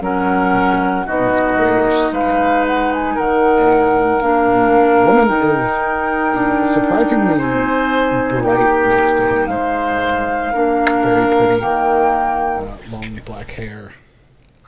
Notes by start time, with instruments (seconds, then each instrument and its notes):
0.00 bassoon F#3, clarinet C#4, oboe A#4, flute F#5
1.06 bassoon B3, clarinet D#4, oboe F#4, flute D#5
1.57 bassoon A#3
2.11 bassoon G#3, oboe B4, flute F5
2.66 flute F#5
2.93 flute G#5
3.14 bassoon D#3, oboe A#4, flute F#5
4.21 bassoon A#3, clarinet D4, flute F5
5.27 clarinet D#4, bassoon D#4, flute G5
6.34 bassoon D4
7.37 bassoon C4, oboe C5, flute G#5
8.43 bassoon A#3, oboe G4, flute G5
9.46 bassoon G#3, oboe C5, flute F5
10.53 bassoon A#3, clarinet D4, oboe A#4
11.59 bassoon D#3, clarinet A#3, flute G5